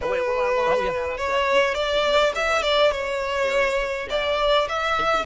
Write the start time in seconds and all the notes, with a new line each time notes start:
0.01 B4
1.17 C#5
1.74 D5
2.35 E5
2.62 D5
2.91 C#5
4.09 D5
4.68 E5